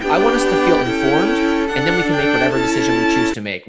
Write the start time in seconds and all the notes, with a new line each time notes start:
0.00 B3 D4 G4 G5
0.84 C#4 E4 A4
1.67 D4 F#5
2.12 G5
2.50 C#4 E4 A5